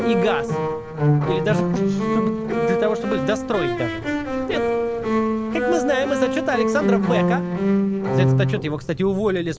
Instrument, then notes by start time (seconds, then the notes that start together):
double bass
0.00 A#3
0.50 D#3
0.98 D3
1.24 D#3
1.50 F3
1.74 G3
1.99 A3
2.51 A#3
3.02 C4
3.53 F4
3.76 E4
4.04 D4
4.25 C4
4.53 A#3
5.03 A3
5.52 B3
6.04 C4
6.52 A3
6.79 G3
7.05 F3
7.55 G3
8.06 C3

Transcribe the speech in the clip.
и газ. Или даже чтобы, для того, чтобы их достроить даже. Нет. Как мы знаем из отчета Александра Фека, за этот отчет его, кстати, уволили с